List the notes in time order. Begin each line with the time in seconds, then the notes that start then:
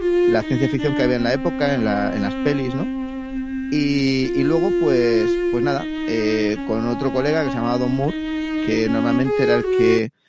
0.00 F4
0.41 D#4
0.78 D4
1.15 C4
4.23 F4
5.76 D#4
6.54 C#4
8.07 D#4
8.85 C#4
9.24 G#4
9.63 F#4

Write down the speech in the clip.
la ciencia ficción que había en la época, en, la, en las pelis, ¿no? Y, y luego, pues, pues nada, eh, con otro colega que se llamaba Don Moore, que normalmente era el que